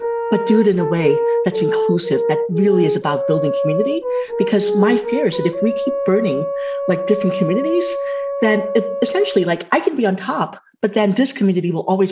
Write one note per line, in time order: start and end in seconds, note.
0.00 0.72 A#4
0.77 0.98 A4
0.98 1.49 A#4
1.51 2.01 A4
2.03 2.51 A#4
2.51 3.01 G#4
3.02 4.01 C#5
4.01 4.27 B4
4.29 4.52 A#4
4.52 5.03 G#4
5.03 5.28 A#4
5.31 5.52 B4
5.52 9.55 C#5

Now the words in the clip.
but do it in a way that's inclusive, that really is about building community. Because my fear is that if we keep burning like different communities, then if, essentially, like I can be on top, but then this community will always